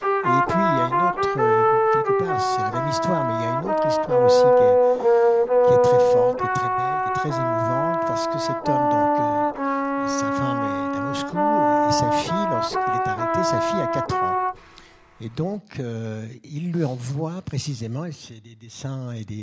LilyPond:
\new Staff \with { instrumentName = "trombone" } { \time 4/4 \tempo 4 = 132 g'8 f'8 e'4 f'8 g'8 a'4~ | a'8 g'8 fis'4 e'2 | dis'4 b2 ais4 | b2 fis'2 |
e'2. d'4~ | d'4 cis'2.~ | cis'4 d'2 e'4 | fis'4 e'2 fis'4 | }